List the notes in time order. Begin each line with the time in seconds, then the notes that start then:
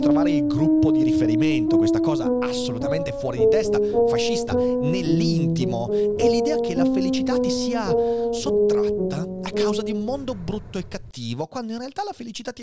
0.00 D4
0.56 D#4
1.67 E4
2.23 B3
2.80 C#4
3.37 A3
3.63 G#3
3.93 A#3
4.50 B3
5.04 E3
5.59 F#3
5.86 G#3
6.19 A#3
6.75 C4
7.27 B3
7.87 A#3
8.44 G#3
8.97 F#3
9.52 G#3